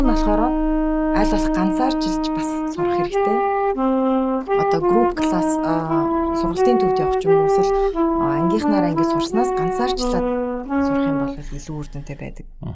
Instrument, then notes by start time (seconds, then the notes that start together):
saxophone
0.00 D#4
2.74 F4
3.09 G4
3.74 C4
4.46 G4
4.78 F4
5.13 D#4
5.85 E4
6.54 F#4
7.22 G4
7.91 E4
8.59 D4
8.93 E4
9.29 F#4
9.96 B3
10.66 C#4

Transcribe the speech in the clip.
нь болохоор аль болох ганцаарчилж бас сурах хэрэгтэй. Одоо групп класс сургалтын төвд явах ч юм уу эсвэл ангийнхнаараа ингэ сурснаас ганцаарчлаад сурах юм бол илүү үр дүнтэй байдаг